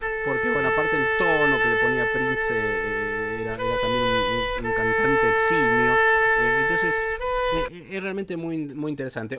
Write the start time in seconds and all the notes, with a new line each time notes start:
0.01 A4
3.58 B4
4.63 A4
7.19 B4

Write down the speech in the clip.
Porque, bueno, aparte el tono que le ponía Prince eh, era, también un, cantante eximio. Eh, entonces, eh, es realmente muy, muy interesante.